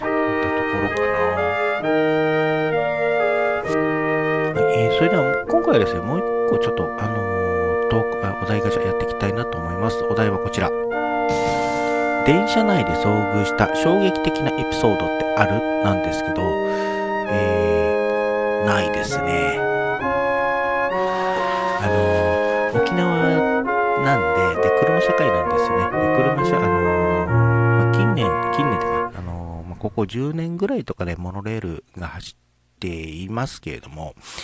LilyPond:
<<
  \new Staff \with { instrumentName = "trumpet" } { \time 4/4 \tempo 4 = 66 dis''4. f''8 g''4 f''4 | dis''4 f''4 d''2~ | d''1 | f''2. g''4~ |
g''2 ais''4 gis''4~ | gis''4 f''8 fis''8 gis''4 ais''4 | gis''4 fis''4 f''4 dis''4 | cis''8 dis''8 c''4 ais'4 cis''4 | }
  \new Staff \with { instrumentName = "horn" } { \time 4/4 ais'4 c''8 d''8 dis''4 d''4 | ais'4 c''4 ais'2~ | ais'1~ | ais'1~ |
ais'2. c''4~ | c''4 gis'4 cis''2 | c''4 ais'4 gis'8 ais'8 c''4 | ais'8 c''8 a'4 f'4 ais'4 | }
  \new Staff \with { instrumentName = "trombone" } { \time 4/4 g'4 gis'4 ais'4. gis'8 | g'4 f'2.~ | f'1 | d'2. dis'4~ |
dis'1~ | dis'4 cis'8 dis'8 f'4 fis'8 f'8 | dis'4 cis'8 dis'8 f'4 fis'8 f'8~ | f'8 fis'8 f'8 dis'8 cis'4 f'4 | }
  \new Staff \with { instrumentName = "tuba" } { \time 4/4 dis'4 gis4 dis4 ais4 | dis4 a4 ais2~ | ais1~ | ais2. dis'4~ |
dis'2 g4 gis4~ | gis4 cis4 cis'4 fis4 | gis4 ais8 c'8 cis'4 a4 | ais8 dis8 f4 ais,4 ais4 | }
>>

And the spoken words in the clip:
ういったところかな。はい、えー、それでは今回はですね、もう一個ちょっと、あのー、トーク、お題ガチャやっていきたいなと思います。お題はこちら。電車内で遭遇した衝撃的なエピソードってある？なんですけど、えー、ないですね。あのー、沖縄なんで、で、車社会なんですよね。で、車社、あのー、まあ、近年、近年というか、あのー、まあ、ここ10年ぐらいとかでモノレールが走っていますけれども、